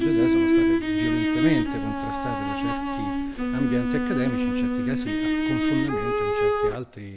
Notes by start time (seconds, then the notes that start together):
0.00 E4
0.81 D#4
1.65 C#4
3.38 B3
5.06 D#4
5.88 G#4